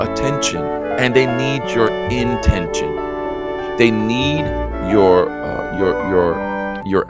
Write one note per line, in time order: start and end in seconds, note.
0.00 0.53 A2
0.00 0.52 C#4
0.00 0.50 E4
0.00 0.80 A4
0.52 1.60 A3
0.52 1.06 D4
0.52 0.79 F#4
0.80 1.06 G#4
0.80 1.08 B4
1.06 1.60 E4
1.06 5.77 A4
1.06 1.58 C#5
1.58 2.14 F#3
1.58 2.13 F#4
1.58 2.11 D5
2.14 2.68 A3
2.14 2.40 G4
2.14 2.68 C#5
2.40 2.67 E4
2.68 4.15 D3
2.68 4.69 F#4
2.68 4.71 D5
4.16 4.69 D4
4.69 5.20 C#4
4.69 5.22 E4
4.69 5.24 E5
5.20 5.74 D4
5.20 6.82 D4
5.20 6.28 F#5
5.77 6.29 B3
5.77 6.83 B4
6.28 6.83 G3
6.28 6.82 G5